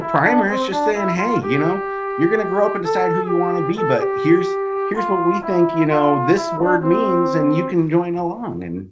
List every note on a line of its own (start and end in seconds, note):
0.00 0.22 E4
0.22 0.46 D4
0.49 0.70 C4
0.70 0.94 D4
0.94 1.18 E4
1.18 1.41 F4
1.42 2.84 G4
2.84 3.26 A4
3.26 3.73 G4
3.77 3.99 A4
3.99 4.94 G4
4.96 5.42 F4
5.42 5.89 E4
5.89 6.36 F4
6.36 6.59 E4
6.62 6.81 D4
6.81 7.75 C4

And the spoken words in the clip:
primer. It's just saying hey you know you're going to grow up and decide who you want to be but here's here's what we think you know this word means and you can join along and